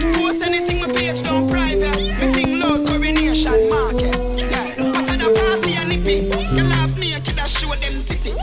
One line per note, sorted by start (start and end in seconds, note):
0.00 0.43 E4
0.44 0.85 F4
0.85 1.28 B3
1.29 1.71 C4
1.71 2.14 G3
2.18 2.61 C4
2.61 3.04 D4
3.04 3.47 D#4
3.48 3.89 A3
3.89 4.75 B3
4.76 5.20 C4
5.21 5.61 A3
5.61 6.03 F3
6.03 6.46 G3
6.50 6.93 C3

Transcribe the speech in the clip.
Post anything my page down private. Me think loud coronation market. Yeah, but at the party and nippy. You laugh naked and show them titty.